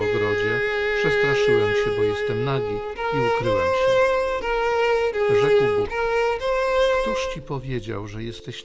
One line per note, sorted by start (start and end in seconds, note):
0.00 2.95 G#4
2.96 3.43 A#4
3.43 4.41 C5
4.41 5.12 A#4
5.12 5.86 G#4
5.89 6.39 A#4
6.40 7.38 C5